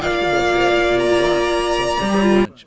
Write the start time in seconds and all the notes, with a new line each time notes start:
0.00 A#3 F4 D5 F5
0.99 A#5
1.99 G3 G4
2.22 F4